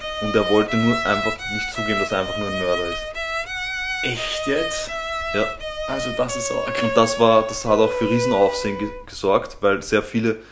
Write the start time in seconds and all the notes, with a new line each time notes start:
0.00 D#5
0.68 E5
1.38 F#5
1.75 E5
2.09 D#5
3.14 E5
3.45 F#5
4.16 D#5
4.88 E5
5.59 D#5
6.28 C#5
7.65 B4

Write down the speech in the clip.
und er wollte nur einfach nicht zugeben, dass er einfach nur ein Mörder ist. Echt jetzt? Ja. Also das ist arg. Und das war, das hat auch für Riesenaufsehen ge gesorgt, weil sehr viele